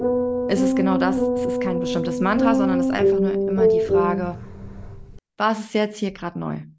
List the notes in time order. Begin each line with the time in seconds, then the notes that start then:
0.00 B3
0.55 C4
1.15 B3
2.36 C4
2.99 G3
3.57 A3
3.88 G3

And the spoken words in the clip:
ist es genau das, es ist kein bestimmtes Mantra, sondern es ist einfach nur immer die Frage, was ist jetzt hier gerade neu?